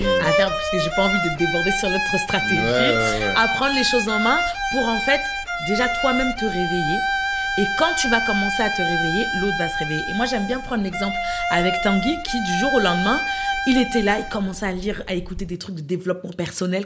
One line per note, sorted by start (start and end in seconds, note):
0.02 0.23 C5
0.23 0.45 D5
0.47 0.90 D#5
0.90 1.36 F5
1.38 1.84 G5
1.84 2.27 G#5
2.27 2.72 G5
2.73 3.19 F5
3.20 3.61 G5
3.61 4.07 G#5
4.08 4.53 F5
4.54 5.45 G5
5.47 6.36 F5
6.36 10.90 G5
10.92 12.25 F5
12.25 14.53 G5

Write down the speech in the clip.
À faire, parce que j'ai pas envie de déborder sur l'autre stratégie. Ouais, ouais, ouais. À prendre les choses en main pour, en fait, déjà toi-même te réveiller. Et quand tu vas commencer à te réveiller, l'autre va se réveiller. Et moi, j'aime bien prendre l'exemple avec Tanguy, qui, du jour au lendemain, il était là, il commençait à lire, à écouter des trucs de développement personnel.